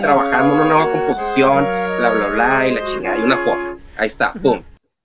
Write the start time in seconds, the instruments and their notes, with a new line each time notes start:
0.00 bassoon C#4, clarinet G#4, oboe C#5, flute F5
0.36 bassoon B3
0.74 bassoon A#3, clarinet F#4, flute F#5
1.15 bassoon G#3, clarinet G#4, oboe C5
1.51 bassoon F#3, clarinet A#4, oboe C#5, flute F5
1.87 flute D#5
2.27 bassoon G#3, clarinet G#4
2.63 oboe C5
2.82 clarinet F#4
3.00 bassoon C#3, clarinet F4, oboe G#4, flute C#5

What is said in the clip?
trabajando una nueva composición, bla, bla, bla, y la chingada, y una foto. Ahí está, uh -huh. pum.